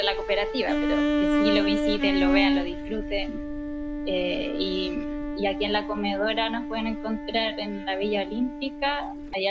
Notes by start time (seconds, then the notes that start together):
0.00 A4
0.67 D4
1.99 C#4
2.64 D4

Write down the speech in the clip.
de la cooperativa, pero que sí lo visiten, lo vean, lo disfruten. Eh, y, y, aquí en la comedora nos pueden encontrar en la Villa Olímpica, allá